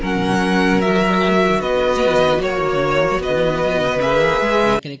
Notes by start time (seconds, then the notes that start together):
0.00 F#3 C#4 A#4 F#5
0.81 F#4 E5
1.60 B3 B4 D#5
2.39 A#3 C#5
3.19 B3 B4 D#5
4.01 A#3 G#4 E5
4.41 G#3